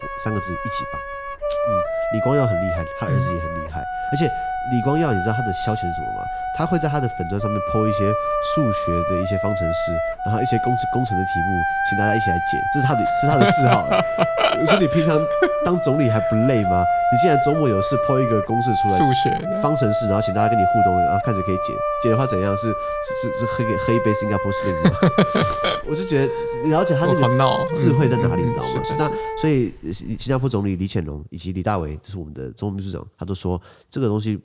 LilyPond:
\new Staff \with { instrumentName = "flute" } { \time 4/4 \tempo 4 = 65 cis''4. d''8 e''4 cis''4 | fis''1 | d''2 e''4 fis''4 | g''2 f''4 e''4 |
d''4 e''4 f''4 d''4 | g''4 e''4 f''4 d''4~ | d''4 c''2 d''4 | ais'4 c''4 ais'4 a'4 | }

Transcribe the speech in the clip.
三个字一起棒。嗯，李光耀很厉害，他儿子也很厉害，嗯、而且。李光耀，你知道他的消遣是什么吗？他会在他的粉砖上面 po 一些数学的一些方程式，然后一些工程工程的题目，请大家一起来解。这是他的，这是他的 嗜好。我 说你平常当总理还不累吗？你既然周末有事 po 一个公式出来，数学方程式，然后请大家跟你互动，然后看着可以解。解的话怎样？是是是是喝喝一杯新加坡 Slim 吗？我就觉得了解他那个智慧在哪里，你知道吗？那所以新加坡总理李显龙以及李大为，就是我们的总统秘书长，他都说这个东西。